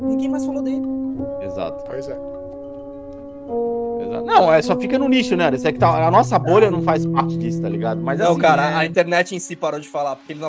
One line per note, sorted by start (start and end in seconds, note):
0.00 1.15 C4
1.17 3.48 C#4
3.48 4.62 A#3
4.62 5.77 B3
5.78 6.65 B2
6.66 8.94 E3